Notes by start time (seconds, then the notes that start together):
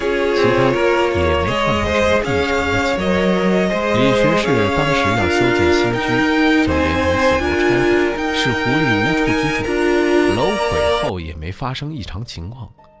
0.00 C#4 F4 G#4 C#5
0.36 C4
0.73 A#3 A#4
1.12 C#5
1.46 G#3 G#4 D#5
1.85 C5
2.23 C#4 C#5 F5
2.96 F#3 A#4 D#5
3.69 G#3 G#4 C5
4.43 C#4 C#5 F5
5.17 D4 F4 A#4
5.92 D#4 G5
6.66 C4 C5 G#5
7.39 D4 F4 A#4
8.16 D#4 G5
9.26 G#5
9.63 D4 F4 A#5
10.35 A#3 A#4 D5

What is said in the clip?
其他也没看到什么异常的情况。李学士当时要修建新居，就连同此楼拆毁，使狐狸无处居住。楼毁后也没发生异常情况，